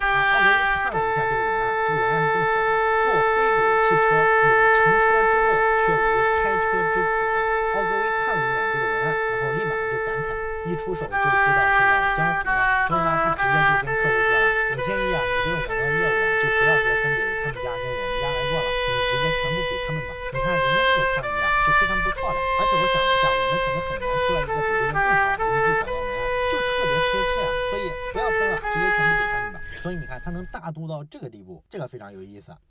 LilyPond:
\new Staff \with { instrumentName = "oboe" } { \time 4/4 \tempo 4 = 65 g'4 a'2.~ | a'1~ | a'1 | g'4. fis'8 e'8 g'8 a'4 |
b'4 a'2 b'4~ | b'2 c''4 d''4 | c''2 b'8 a'8 g'8 a'8 | b'2~ b'8 a'8 gis'4 | }